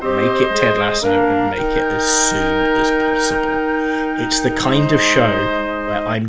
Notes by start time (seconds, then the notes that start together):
0.00 C4 G4 C5 D#5
0.49 G#3 G#4
1.00 A#3 D4 A#4 F5
1.56 D#3 D#4 G5
4.62 G#3 C5 D#5